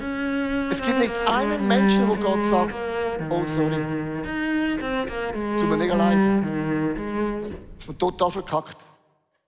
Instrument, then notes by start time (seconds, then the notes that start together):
cello
0.00 C#4
0.79 C4
1.05 A#3
1.33 G#3
1.58 G3
2.16 G#3
2.70 A#3
3.19 D#3
4.24 D#4
4.81 C4
5.08 A#3
5.33 G#3
5.92 G3
6.42 D#3
6.96 G#3